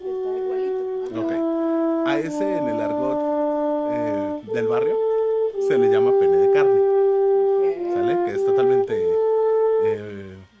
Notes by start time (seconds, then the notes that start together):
0.00 F#4
1.11 E4
2.22 D4
4.47 A4
5.54 G4
7.75 F4
8.31 G4
8.88 A4